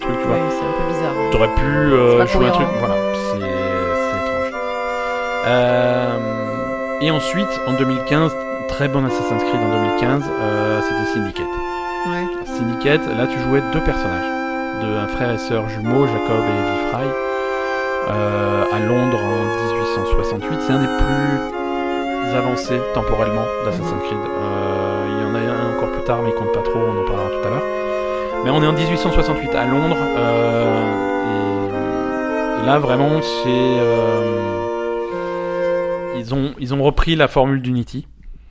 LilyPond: <<
  \new Staff \with { instrumentName = "violin" } { \time 4/4 \tempo 4 = 53 c''2 d''4 e''4 | f''4 e''2. | f''4 g''4 a''4 g''4~ | g''2 f''4 g''4 |
gis''2 fis''4 f''4 | dis''4 cis''2. | dis''4 f''2. | dis''4 d''2 c''4 | }
  \new Staff \with { instrumentName = "saxophone" } { \time 4/4 g'4 a'8 c''4 b'8 c''4 | d''4 c''2. | b'8 a'8 g'4 c''2~ | c''2 gis'4 c''4~ |
c''4 cis''4 gis'4. cis''8 | c''4 gis'2 ais'4 | c''2 ais'8 gis'8 g'4~ | g'8 a'8 ais'2. | }
  \new Staff \with { instrumentName = "clarinet" } { \time 4/4 e'2 g'2~ | g'1 | f'4 e'4 f'4 e'4~ | e'2 f'4 g'4 |
f'2 dis'4 f'8 fis'8 | gis'4 f'2~ f'8 fis'8~ | fis'4 f'8 dis'8 cis'4 d'4 | dis'4 f'2. | }
  \new Staff \with { instrumentName = "bassoon" } { \time 4/4 c'8 b8 a4 g4 c'4 | b4 c'2. | d'4 e'4 f'4 c'4~ | c'2 d'4 e'4 |
f'4 ais4 c'4 cis'4 | gis4 cis4 cis'8 c'8 ais4 | gis4 a4 ais4 b4 | c'4 ais2 f4 | }
>>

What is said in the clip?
truc. Tu vois, Oui, c'est un peu bizarre. hein. T'aurais pu euh, jouer un truc. Voilà, c'est c'est étrange. Euh, et ensuite, en 2015, très bon Assassin's Creed en 2015, euh, c'était Syndicate. Ouais. Syndicate, là, tu jouais deux personnages, de un frère et sœur jumeaux, Jacob et Evie Fry, à Londres en 1868. C'est un des plus avancés temporellement d'Assassin's Mhm. Creed. Euh, il y en a un encore plus tard, mais il compte pas trop. On en parlera tout à l'heure. Mais on est en 1868 à Londres euh, et, et là vraiment c'est euh, ils ont ils ont repris la formule d'Unity.